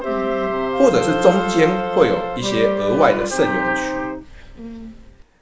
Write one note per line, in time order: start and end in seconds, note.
0.00 0.49 C4
0.00 0.92 G4
0.00 2.82 C5
0.00 0.70 E5
0.49 0.92 C3
0.71 2.40 F5
0.92 2.39 F3
0.92 2.40 A4
2.39 3.30 G3
2.39 3.08 G4
2.39 3.29 D5
2.84 3.29 B4
3.08 3.31 F4
3.29 4.20 C3
3.29 4.22 D#4
3.29 4.19 G4
3.29 4.20 C5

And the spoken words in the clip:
嗯哼，或者是中间会有一些额外的圣咏曲。嗯，